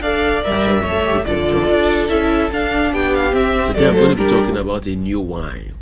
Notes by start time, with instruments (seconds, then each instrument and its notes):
0.00 cello D4, viola A4, violin D5 F5
0.43 cello G3, viola A#4, violin E5
0.81 cello A3, viola A4, violin C#5
1.05 viola G4
1.24 cello D3, viola F4, violin A4 D5
1.69 cello D4
2.08 cello C#4, viola E4, violin E5
2.51 viola D4, cello D4, violin F5
2.92 cello B3, violin G4 G5
3.14 violin F5
3.31 viola C4, cello C4, violin E5
3.74 cello F#3, viola A3, violin A4 D5
3.95 violin C5
4.16 cello G3, viola D4, violin G4 A#4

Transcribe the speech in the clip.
That's why we must give them jobs. Today I'm going to be talking about a new wine.